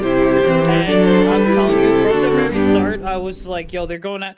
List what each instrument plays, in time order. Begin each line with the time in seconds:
0.00 cello C3, viola E4, violin G4 C5
0.45 cello E3, viola C4
0.64 viola E4
0.84 cello F#3, viola D4, violin A4 D5
1.04 violin C5
1.27 cello G3, violin B4
1.45 viola E4, violin G4
1.61 viola F4
1.67 cello C3, viola E4, violin A4
2.09 cello D3, viola D4, violin F#4
2.30 viola C4
2.50 cello G2, viola B3, violin D4 G4